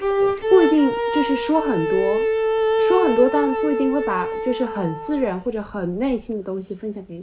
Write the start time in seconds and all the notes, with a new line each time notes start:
0.00 G4
0.41 A4
0.77 A#4
1.52 A4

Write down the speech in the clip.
不一定就是说很多，说很多，但不一定会把就是很私人或者很内心的东西分享给你。